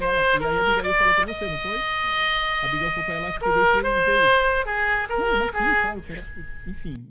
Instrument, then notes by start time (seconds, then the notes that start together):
oboe
0.00 C5
0.40 A#4
0.83 D5
1.27 D#5
3.41 A#4
3.83 C5
4.65 G#4
5.09 A#4
5.53 G#4